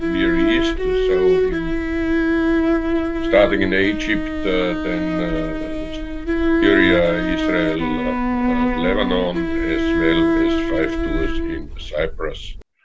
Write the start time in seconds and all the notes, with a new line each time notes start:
0.00 E4
0.77 F#4
1.52 E4
3.82 D#4
6.26 E4
7.03 D#4
7.77 B3
9.34 E4